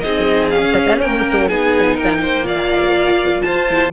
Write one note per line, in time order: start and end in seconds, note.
0.00 0.53 C4
0.00 0.52 D#4
0.00 1.01 G#4
0.00 0.48 D#5
0.50 1.49 C#4
0.50 1.01 C#4
0.50 0.98 F5
1.01 1.50 A#3
1.01 1.48 A#4
1.01 1.48 G5
1.48 1.97 B3
1.48 2.43 D#4
1.48 1.94 G#4
1.48 1.96 G#5
1.94 3.42 A#3
1.94 2.18 A#4
1.94 2.47 G5
2.22 2.45 C5
2.43 3.64 F4
2.43 3.42 D5
2.43 3.41 F5
3.41 3.90 F4
3.41 3.90 C5
3.41 3.90 A5
3.69 3.90 E4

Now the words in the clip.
stimmel. Tehát előbb-utóbb szerintem rájönnek, hogy mondjuk nem